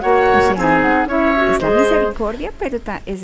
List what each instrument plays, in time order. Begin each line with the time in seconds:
0.00 bassoon A#3, clarinet F#4, oboe C#5, flute F#5
0.54 bassoon C4, clarinet D#4, oboe G#4, flute G#5
0.81 flute F#5
1.06 bassoon C#4, clarinet E4, oboe C#5, flute E5
1.36 clarinet F#4
1.60 bassoon G#3, clarinet G#4, oboe C5, flute D#5